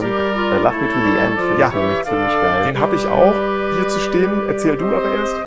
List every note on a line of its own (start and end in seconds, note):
0.00 0.69 G3
0.00 0.34 G4
0.00 0.68 A#4
0.00 0.67 D5
0.34 0.68 F4
0.67 1.02 A3
0.67 1.37 E4
0.67 1.69 A4
0.67 1.35 C#5
1.02 1.35 G3
1.35 1.69 F3
1.35 1.71 F4
1.35 1.69 D5
1.69 2.04 E3
1.69 2.05 G4
1.69 2.03 C#5
1.69 2.04 E5
2.04 2.73 D3
2.04 2.73 A4
2.04 2.73 D5
2.04 2.72 F5
2.73 4.76 G3
2.73 5.45 G4
2.73 4.77 B4
2.73 4.79 D5
4.76 5.44 C4
4.76 5.45 C5
4.76 5.45 D#5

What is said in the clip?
ähm, äh, Love Me to the End finde Ja. ich nämlich ziemlich geil. Den habe ich auch hier zu stehen. Erzähl du aber erst.